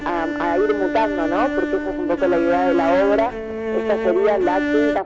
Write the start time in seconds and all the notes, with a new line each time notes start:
0.00 D4
2.17 C#4
3.30 A3
4.41 D4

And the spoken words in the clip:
a, a ir mutando, ¿no? Porque esa es un poco la idea de la obra. Esta sería la quinta